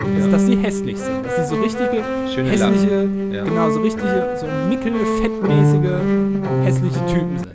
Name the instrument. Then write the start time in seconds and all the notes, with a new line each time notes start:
double bass
0.02 G3
0.99 C4
1.24 B3
1.50 A3
1.73 B3
1.99 C4
2.48 G3
3.49 A3
4.00 B3
4.45 C4
4.93 A3
5.47 D3
5.97 G3
6.45 C3
6.94 F3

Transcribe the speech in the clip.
Also, Ja. dass sie hässlich sind, dass sie so richtige Schöne hässliche. Ja. genau, so richtige, so mickelfettmäßige, hässliche Typen sind.